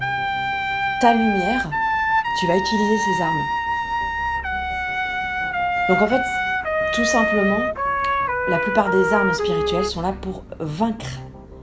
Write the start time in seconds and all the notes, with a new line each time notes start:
0.00 G5
1.70 A5
2.24 A#5
4.43 F#5
5.52 F5
6.09 F#5
6.64 D#5
7.75 C#5
8.27 B4
8.85 A#4
9.38 G#4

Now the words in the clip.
ta lumière, tu vas utiliser ces armes. Donc en fait, tout simplement, la plupart des armes spirituelles sont là pour vaincre